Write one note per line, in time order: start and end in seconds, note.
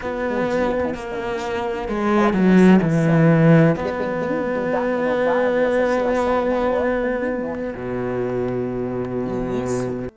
0.01 0.94 B3
0.94 1.88 A#3
1.88 2.33 G#3
2.33 2.80 F#3
2.81 3.75 E3
3.75 7.73 B3
7.74 10.09 B2